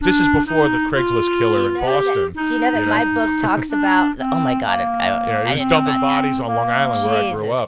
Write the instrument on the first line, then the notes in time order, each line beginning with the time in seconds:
clarinet
0.01 D4
0.45 D#4
0.93 F4
1.83 G4
2.34 D#4
3.68 D4
4.17 C4
4.64 A#3
5.56 C4
6.44 A#3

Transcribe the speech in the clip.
This is before the Craigslist killer you in Boston. That, do you know that my book talks about? Oh my god! I, you know, I he was dumping about that. bodies on Long Island where I Jesus grew up.